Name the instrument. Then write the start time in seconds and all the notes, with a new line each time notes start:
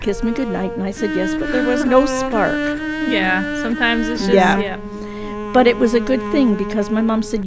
cello
0.03 A#3
0.96 D#4
1.40 D4
1.86 C4
2.32 D4
2.77 D#4
3.25 D4
3.72 D#4
4.18 G3
4.64 G#3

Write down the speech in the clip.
kiss me goodnight, and I said yes, but there was no spark. Yeah, sometimes it's just Yeah. yeah. But it was a good thing because my mom said